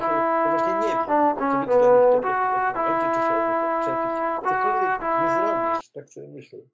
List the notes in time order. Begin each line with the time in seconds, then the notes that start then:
0.00 E4
1.07 D4
1.39 C#4
1.66 B3
2.22 F#4
2.75 E4
4.44 F#4
5.00 E4